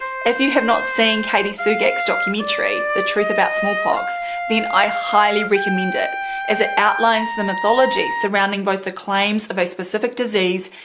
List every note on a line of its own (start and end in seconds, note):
0.00 1.56 C5
1.57 2.36 F5
2.38 3.15 D5
3.15 3.94 D#5
3.95 5.53 F5
5.54 7.11 G5
7.11 8.28 A#5